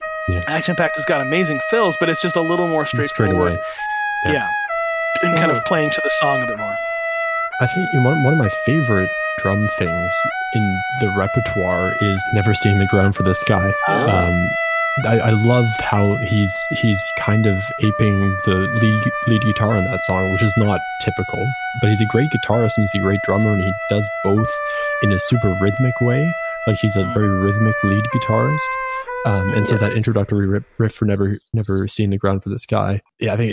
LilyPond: \new Staff \with { instrumentName = "trumpet" } { \time 4/4 \tempo 4 = 64 dis''1 | gis''4 e''4 dis''4 e''4 | fis''4 dis''4. e''8 fis''4 | e''4 fis''4 d''4 e''4 |
fis''4 e''2 d''4~ | d''4 e''4 fis''2 | e''2 d''4 e''4~ | e''4 d''4 c''4 b'4 | }